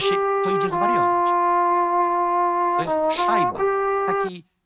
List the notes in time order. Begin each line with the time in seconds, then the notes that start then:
0.00 G4
0.71 F4
2.85 D#4
3.16 F4
3.58 G4